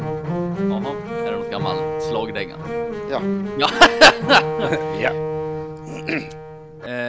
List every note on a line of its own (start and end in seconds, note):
0.00 0.26 D#3
0.27 0.54 F3
0.55 0.81 G3
0.81 1.06 G#3
1.06 1.59 A#3
1.59 2.64 D#3
2.65 2.91 A#3
2.91 3.17 G#3
3.18 3.43 G3
3.43 3.70 G#3
3.71 4.22 A#3
4.22 6.85 D#3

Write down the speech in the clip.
Jaha, är det något gammal slagdänga? Ja. Ja. ja. eh,